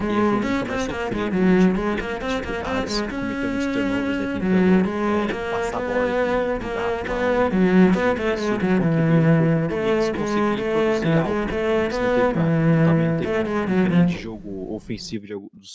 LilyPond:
\new Staff \with { instrumentName = "cello" } { \time 4/4 \tempo 4 = 136 gis4 cis'8 c'8 ais8 gis8 fis4 | gis8 ais8 c'8 ais8 c'8 gis8 cis'4~ | cis'2 fis4 gis4 | ais4 b2 ais4 |
b4 fis4 b8 a8 gis8 fis8 | e2 a4 gis4 | a4 e8 gis8 a4 b4 | e2 a8 gis8 fis8 f8 | }